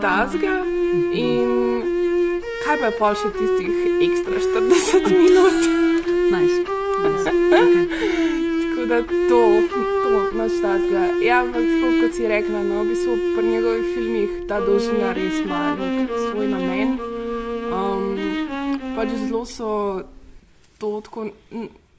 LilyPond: \new Staff \with { instrumentName = "viola" } { \time 4/4 \tempo 4 = 99 d'8 dis'8 f'4 fis'4 f'4 | ais'4 gis'8 fis'8 f'4 fis'4 | dis'4 e'4 f'4 g'4 | f'4 e'2 f'4 |
g'4 f'2 e'4 | f'1 | ais4 dis'8 d'8 c'8 ais8 c'4 | ais2 dis'8 cis'8 c'4 | }